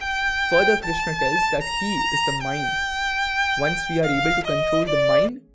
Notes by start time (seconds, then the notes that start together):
0.00 G5
0.82 A5
1.60 A#5
2.40 G5
4.02 F5
4.44 D#5
4.86 D5